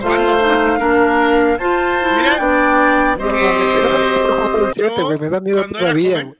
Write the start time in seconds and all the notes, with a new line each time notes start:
0.00 A3 F4 C5 F5
0.39 D#4
0.78 A#3 D4 A#4
1.58 F4 C5 A5
2.00 E4
2.37 B3 D4 D5 G5
3.18 C4 G4 C5 D#5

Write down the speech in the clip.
¿Cuándo? Mira, No que mames. No jugar el güey, me da miedo cuando era todavía, joven.